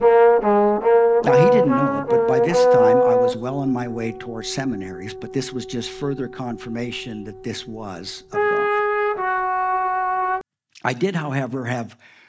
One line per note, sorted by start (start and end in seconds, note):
0.00 0.41 A#3
0.41 0.81 G#3
0.81 1.22 A#3
1.26 1.67 B3
1.67 2.06 C#4
2.06 2.48 A#3
2.52 3.34 B3
3.34 8.33 F#4
8.33 9.16 G#4
9.16 10.41 F#4